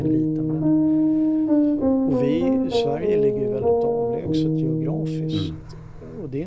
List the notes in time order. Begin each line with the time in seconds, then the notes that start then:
0.00 D#3
0.60 D#4
1.47 D4
1.80 C4
2.11 B3
2.40 C4
2.71 A#3
3.00 G#3
3.61 A#3
4.25 D#3